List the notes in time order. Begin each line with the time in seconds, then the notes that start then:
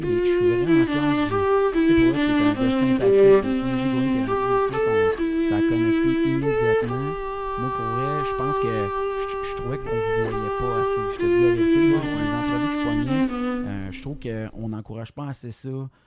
0.03 F4
0.67 E4
0.87 D4
1.30 G4
1.73 E4
2.14 D4
2.55 C4
3.00 G3
3.42 C4
4.27 G4
4.72 A4
5.18 E4
6.42 A4
6.89 G4
9.86 A4
10.31 G4
11.19 F4
11.57 E4
12.02 D4
13.06 C4
13.28 B3